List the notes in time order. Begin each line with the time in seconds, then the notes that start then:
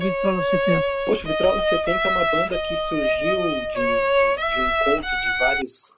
0.00 C#5
1.25 D#5
1.86 E5
2.51 D#5
3.75 C#5
4.37 E5
5.03 F#5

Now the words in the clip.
Vitrola 70. Poxa, o Vitrola 70 é uma banda que surgiu de, de, de um encontro de vários